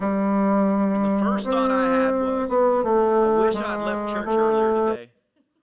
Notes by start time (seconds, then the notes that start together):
0.00 G3
1.43 C4
2.48 B3
2.83 A3
3.53 G#3
4.24 A3